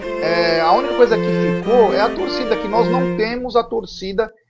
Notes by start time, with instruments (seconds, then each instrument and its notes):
0.00 cello A3, viola F4, violin C5
0.55 cello A#3, violin D5
0.83 violin A#4
1.08 cello F3, violin A4 C5
1.62 cello G3, viola A#3, violin G4 D#5
1.89 cello A3, viola C4
2.18 cello A#3, viola D4, violin F4 D5
2.45 viola D#4, violin A#4
2.69 cello F3, viola F4, violin C5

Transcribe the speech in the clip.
é, a única coisa que ficou é a torcida, que nós não temos a torcida